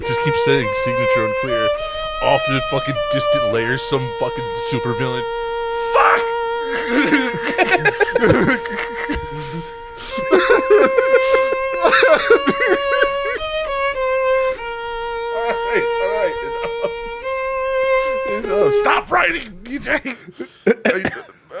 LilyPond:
\new Staff \with { instrumentName = "violin" } { \time 4/4 \tempo 4 = 101 ais'4 c''4. d''8 dis''4~ | dis''4 d''4 ais'2~ | ais'1~ | ais'1~ |
ais'4 c''2.~ | c''8 cis''2 dis''8 cis''8 c''8~ | c''8 ais'2.~ ais'8~ | ais'4 c''2 gis'4 | }